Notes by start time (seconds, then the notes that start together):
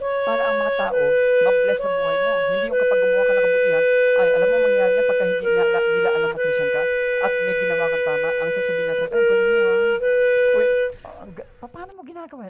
0.00 C#5
0.90 B4
1.79 C#5
2.70 B4
5.42 A#4
6.36 B4
9.10 A#4
10.00 B4